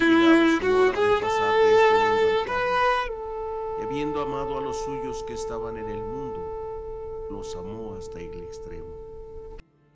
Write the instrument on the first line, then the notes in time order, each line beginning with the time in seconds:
violin
0.00 E4
0.62 F#4
0.94 G#4
1.22 A4
2.47 B4
3.08 A4